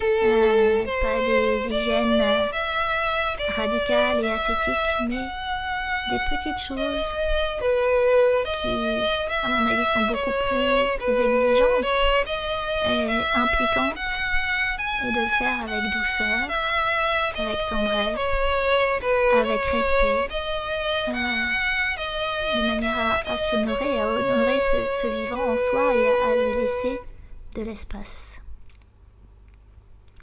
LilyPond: \new Staff \with { instrumentName = "violin" } { \time 4/4 \tempo 4 = 71 a'4 c''4 d''4 e''4 | d''4 e''4 fis''2 | dis''4 b'4 dis''4 e''4 | cis''4 b'4 cis''8 dis''4 e''8~ |
e''8 fis''4 gis''4 fis''4 e''8~ | e''8 dis''4 cis''4 b'8 cis''4 | dis''4 fis''4 dis''4 e''8 dis''8 | cis''2 b'2 | }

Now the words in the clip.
euh, pas des hygiènes radicales et ascétiques, mais des petites choses qui, à mon avis, sont beaucoup plus exigeantes impliquante et de le faire avec douceur, avec tendresse, avec respect, euh, de manière à, s'honorer, à honorer ce, vivant en soi et à, lui laisser de l'espace.